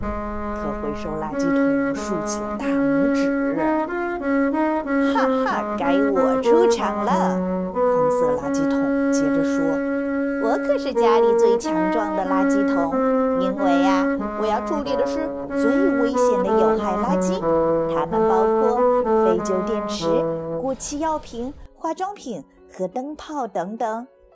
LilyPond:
\new Staff \with { instrumentName = "bassoon" } { \time 4/4 \tempo 4 = 93 gis2 cis'4 gis4 | cis'4. dis'8 f'8 cis'8 dis'8 cis'8 | c'8 gis8 cis'8 c'8 ais8 gis8 fis4 | b4 cis'2.~ |
cis'4 ais4 dis'4 cis'4 | c'4 cis'4 gis4 cis4 | cis'4 b8 a8 gis8 fis8 e4 | a4 b8 a8 gis4 e4 | }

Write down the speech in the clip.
可回收垃圾桶竖起了大拇指。哈哈，该我出场了。红色垃圾桶接着说：“我可是家里最强壮的垃圾桶。”因为啊，我要处理的是最危险的有害垃圾，它们包括废旧电池、过期药品、化妆品和灯泡等等。